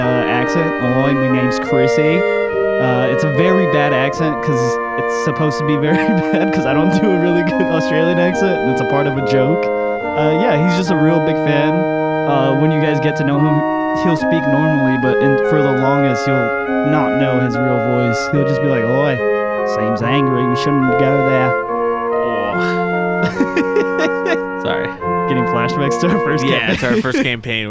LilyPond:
<<
  \new Staff \with { instrumentName = "trumpet" } { \time 4/4 \tempo 4 = 72 dis''2 f''4 dis''4~ | dis''4 d''2 g''4~ | g''4 gis''4 g''4 f''4~ | f''4 g''2. |
ais''4 gis''4. fis''8 f''4 | fis''4 f''4 dis''2 | cis''4 f''4 cis''8 dis''8 f''4 | ais'2 c''4 cis''4 | }
  \new Staff \with { instrumentName = "horn" } { \time 4/4 ais'4 c''4 d''4 dis''8 cis''8 | c''4 ais'2.~ | ais'4 c''4 g'4 c''4 | ais'1 |
dis''2 c''4 cis''4 | dis''4 cis''2 c''4 | gis'4 c''4 ais'4 a'4 | ais'2 a'4 ais'4 | }
  \new Staff \with { instrumentName = "trombone" } { \time 4/4 g'4. gis'8 ais'2 | f'2. dis'4~ | dis'1 | d'4 dis'2. |
fis'4 dis'4 gis'2~ | gis'2 ais'4 gis'8 fis'8 | f'2.~ f'8 dis'8 | cis'2 f'2 | }
  \new Staff \with { instrumentName = "tuba" } { \time 4/4 dis'8 d'8 c'4 ais8 gis8 g4 | a4 ais2 dis'4 | d'4 c'4 ais4 gis4 | ais4 dis2. |
dis'4 c'4 gis4 cis'4 | c'4 cis'4 fis4 gis4 | cis4 a4 ais4 f4 | fis2 f4 ais4 | }
>>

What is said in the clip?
uh, accent. Oi, my name's Chrissy. Uh, it's a very bad accent because it's supposed to be very bad because I don't do a really good Australian accent and it's a part of a joke. Uh, yeah, he's just a real big fan. Uh, when you guys get to know him, he'll speak normally, but and for the longest, you'll not know his real voice. He'll just be like, "Oi, seems angry. We shouldn't go there." Oh. Sorry. Getting flashbacks to our first Yeah, campaign. it's our first campaign